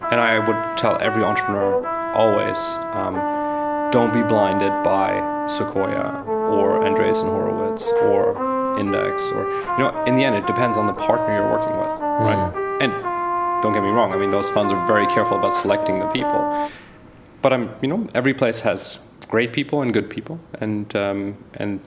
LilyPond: \new Staff \with { instrumentName = "trombone" } { \time 4/4 \tempo 4 = 115 e'2 fis'4 b8 e'8~ | e'2 d'2~ | d'2. cis'4 | a2. ais4 |
c'4 g'4. f'8 dis'4 | f'4 dis'2 d'4 | g'4 f'2 g'4 | f'2 dis'4 d'4 | }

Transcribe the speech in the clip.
And I would tell every entrepreneur always, um, don't be blinded by Sequoia or Andreessen Horowitz or Index or you know. In the end, it depends on the partner you're working with, right? Mm. And don't get me wrong. I mean, those funds are very careful about selecting the people. But I'm, you know, every place has great people and good people, and um, and